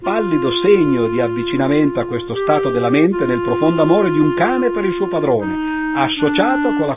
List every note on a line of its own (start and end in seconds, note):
0.02 2.33 F4
2.33 3.09 G4
3.09 5.37 F4
5.37 6.14 D#4
6.15 6.92 D4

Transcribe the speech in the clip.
pallido segno di avvicinamento a questo stato della mente nel profondo amore di un cane per il suo padrone, associato con la